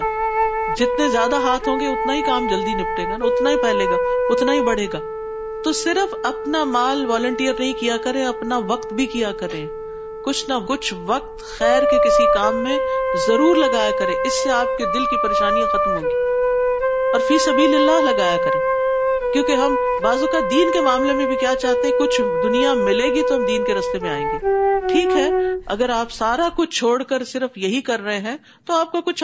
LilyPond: \new Staff \with { instrumentName = "flute" } { \time 4/4 \tempo 4 = 75 a'4 b'4 a'2 | b'2 a'2~ | a'1~ | a'2~ a'8 d''4 c''8~ |
c''2~ c''8 d''4. | b'4 c''2. | b'4 c''2 b'4~ | b'2 a'8 g'8 fis'4 | }